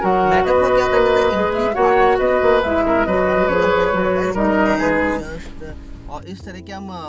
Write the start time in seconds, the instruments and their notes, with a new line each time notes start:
0.00 bassoon F#3, clarinet F#4, oboe A#4, flute F#5
0.43 bassoon B3, oboe B4, flute D#5
0.91 bassoon A#3
1.33 bassoon G#3, clarinet G#4
1.53 flute E5
1.73 bassoon A#3, clarinet F#4, oboe C#5, flute F#5
2.18 bassoon B3, oboe B4, flute D#5
2.42 bassoon A#3
2.62 bassoon G#3, clarinet E4, flute E5
2.86 oboe A#4
3.05 bassoon F#3, clarinet F#4, oboe B4, flute D#5
3.47 bassoon F3, clarinet G#4, flute C#5
3.92 bassoon F#3, clarinet F#4
4.33 bassoon G3, clarinet D#4, oboe A#4, flute D#5
4.78 bassoon G#3, oboe G#4, flute B4